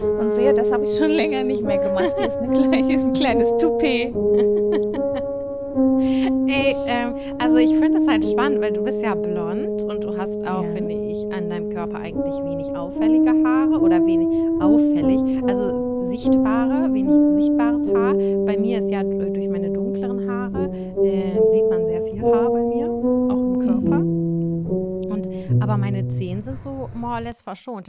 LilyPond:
\new Staff \with { instrumentName = "tuba" } { \time 4/4 \tempo 4 = 73 gis2 cis'4 c'4 | ais4 gis4 cis'4 c'4 | cis'4 dis'4 gis2~ | gis2~ gis8. cis'4 dis'16~ |
dis'8. e'4 d'8 c'8 b4 c'16~ | c'8. d'4 g2~ g16~ | g4 fis8 g8 a4 ais4 | b4 e4 fis4 b,4 | }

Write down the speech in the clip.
und sehe, das habe ich schon länger nicht mehr gemacht. Hier ist, eine hier ist ein kleines Toupet. Ey, ähm, also ich finde es halt spannend, weil du bist ja blond und du hast auch, Ja. finde ich, an deinem Körper eigentlich wenig auffällige Haare oder wenig auffällig, also sichtbare, wenig sichtbares Haar. Bei mir ist ja durch meine dunkleren Haare äh, sieht man sehr viel Haar bei mir, auch im Körper. Mhm. Und aber meine Zehen sind so more or less verschont.